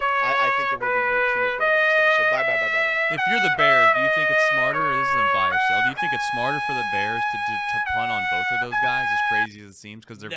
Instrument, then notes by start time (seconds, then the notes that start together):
trumpet
0.00 C#5
0.80 B4
1.59 D#5
2.37 E5
3.17 F#5
3.58 E5
3.94 D#5
4.73 C#5
5.50 F#5
5.96 G#5
7.86 F#5
8.70 G#5